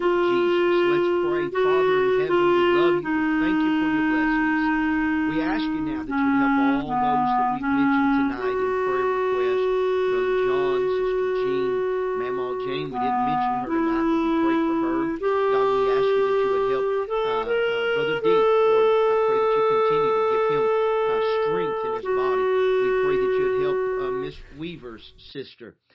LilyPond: \new Staff \with { instrumentName = "clarinet" } { \time 4/4 \tempo 4 = 79 f'2 fis'4 f'4 | dis'1 | cis'4 b4 cis'4 fis'4~ | fis'1~ |
fis'4 b4 e'2 | g'2~ g'8 a'8 ais'4 | a'1~ | a'4 fis'2. | }